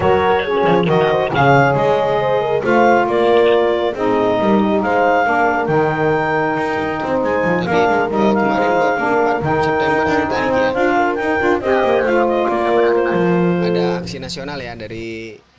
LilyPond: <<
  \new Staff \with { instrumentName = "clarinet" } { \time 4/4 \tempo 4 = 137 cis''2 dis''4 f''4 | dis''2 f''4 d''4~ | d''4 dis''2 f''4~ | f''4 g''2.~ |
g''8 gis''4 f''4 dis''8 f''4~ | f''4. g''2 gis''8 | g''8 f''4 g''4 dis''4 f''8 | dis''8 d''4 c''2~ c''8 | }
  \new Staff \with { instrumentName = "horn" } { \time 4/4 ais'4 gis'4 ais'8 c''8 cis''4~ | cis''4 c''8 ais'8 c''4 ais'4~ | ais'4 gis'4 ais'8 g'8 c''4 | ais'1 |
c''4. ais'2 c''8~ | c''8 ais'2. c''8~ | c''4 ais'4. c''4.~ | c''8 ais'2~ ais'8 a'4 | }
  \new Staff \with { instrumentName = "saxophone" } { \time 4/4 fis'4 cis'4 fis'4 gis'4~ | gis'2 f'2~ | f'4 dis'2. | d'4 dis'2.~ |
dis'4. d'4 dis'4.~ | dis'8 d'4 dis'2~ dis'8~ | dis'8 f'4 dis'8 f'8 g'4 f'8~ | f'1 | }
  \new Staff \with { instrumentName = "double bass" } { \time 4/4 fis4. f8 dis4 cis4 | gis2 a4 ais4~ | ais4 c'4 g4 gis4 | ais4 dis2 dis'4 |
c'8 gis8 f8 ais8 gis8 g4 gis8~ | gis8 ais4 dis4 dis'8 d'8 c'8~ | c'8 d'4 dis'8 d'8 c'8 ais8 a8~ | a8 ais4. f2 | }
>>